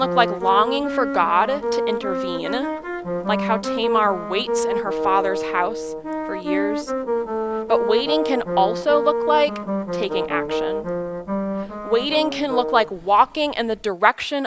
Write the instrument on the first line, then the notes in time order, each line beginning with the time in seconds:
bassoon
0.00 F3
0.39 A#3
0.81 C#4
1.21 G#3
1.61 A#3
2.00 C4
2.43 C#4
2.61 D#4
2.83 F4
3.04 F3
3.23 G3
3.62 C4
3.81 A#3
4.04 G#3
4.45 A#3
4.84 D#3
6.03 D#4
6.43 D4
6.87 C4
7.05 A#3
7.25 A3
7.67 A#3
8.03 D#3
8.45 F3
8.86 A#3
9.45 G#3
9.65 G3
9.86 F3
10.08 D#3
10.27 D3
10.47 D#3
10.83 F3
11.26 G3
11.68 G#3
12.07 C#3
12.47 D#3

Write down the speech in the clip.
look like longing for God to intervene, like how Tamar waits in her father's house for years. But waiting can also look like taking action. Waiting can look like walking in the direction